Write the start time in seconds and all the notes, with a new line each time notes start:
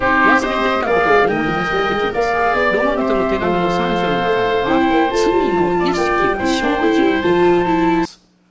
0.00 C4 D#4 G4 C5
0.40 G4 C5 D#5
0.85 A#3 G#4 D5 F5
1.06 G#3
1.27 D#3 A#4 D#5 G5
1.46 F3
1.71 G3
1.88 G#3
2.13 A#3 D5 F5
2.33 G#4
2.53 B3 D5
2.78 G4
2.96 C4 C5 E5
3.40 F3 A4 F5
4.24 A3
4.66 C4 E4 G5
4.90 A#3
5.10 A3 F4 A5
5.31 G3
5.53 F3
5.79 D5
5.87 D5 E5
5.96 A#3 G5
6.18 G3
6.38 C4 E4 C5
6.61 A#3 D4
6.80 A3 E4
6.98 G3
7.21 F3 F4 A5
7.65 E4